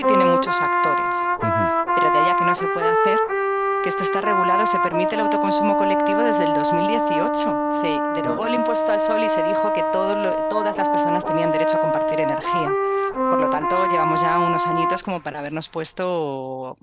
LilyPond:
\new Staff \with { instrumentName = "trombone" } { \time 4/4 \tempo 4 = 128 c'4 f'2 e'4 | f'4. g'8 a'4 g'4~ | g'4 f'4. dis'8 d'4~ | d'1~ |
d'2 dis'2~ | dis'2. d'4 | dis'2~ dis'8 f'8 g'4 | c'4 f'2. | }